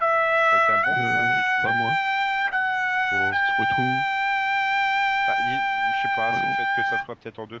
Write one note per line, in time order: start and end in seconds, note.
0.00 0.83 E5
0.83 1.66 F#5
1.67 2.50 G5
2.51 3.32 F#5
3.32 7.07 G5